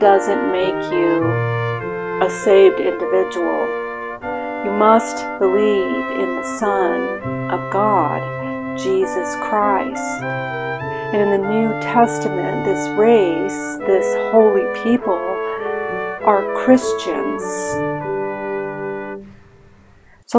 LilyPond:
<<
  \new Staff \with { instrumentName = "trumpet" } { \time 4/4 \tempo 4 = 100 ais'4. c''8 d''4 c''4~ | c''4 d''2 f''4~ | f''4 e''2 d''4 | e''2. d''4 |
e''8 f''8 g''4 a''4 f''4 | fis''2. e''4 | d''4 cis''4 d''4 e''8 d''8 | cis''4 d''4 b'2 | }
  \new Staff \with { instrumentName = "horn" } { \time 4/4 f'4 g'8 a'8 ais'4 a'4 | c''4 ais'2 g'4~ | g'1~ | g'1~ |
g'4 c''8 ais'8 a'2~ | a'2. b'4~ | b'4 a'2 b'4 | a'2 g'2 | }
  \new Staff \with { instrumentName = "trombone" } { \time 4/4 d'4 dis'4 f'2~ | f'2. d'4~ | d'4 c'2 b4 | c'2. d'4 |
c'8 d'8 e'2 d'4~ | d'2. b4~ | b4 e'4 fis'4 e'4~ | e'4 d'2. | }
  \new Staff \with { instrumentName = "tuba" } { \time 4/4 ais4 dis4 ais,4 f4 | a4 ais2 b4~ | b4 c'2 g4 | c2 c'4 b4 |
c'4 c4 cis4 d4~ | d4 d'2 gis4~ | gis4 a4 gis8 fis8 gis4 | a8 g8 fis8 d8 g2 | }
>>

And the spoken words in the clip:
doesn't make you a saved individual. You must believe in the Son of God, Jesus Christ. And in the New Testament, this race, this holy people, are Christians. So